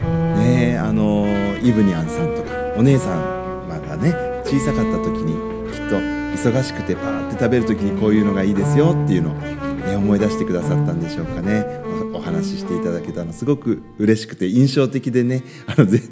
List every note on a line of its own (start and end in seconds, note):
0.01 1.23 E3
1.23 1.64 E4
1.65 2.05 D#4
2.05 2.45 A#3
2.46 2.87 B3
2.88 4.05 F#3
4.05 4.46 B3
4.47 5.70 A3
5.71 6.94 D4
6.95 7.34 C#4
7.34 7.54 B3
7.58 7.77 A3
7.77 8.15 G3
8.15 8.56 A3
8.59 9.40 D3
9.41 9.57 D4
9.57 9.78 C#4
9.79 9.99 B3
9.99 10.19 G3
10.21 10.62 A3
10.62 11.02 D3
11.02 11.22 D4
11.22 11.43 C4
11.44 11.83 B3
11.83 12.24 A3
12.26 12.65 G3
12.65 13.06 A3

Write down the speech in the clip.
ねあのイブニャンさんとかお姉さんがね小さかった時にきっと忙しくてパーって食べる時にこういうのがいいですよっていうのをね、思い出してくださったんでしょうかねお話ししていただけたのすごく嬉しくて印象的でね あの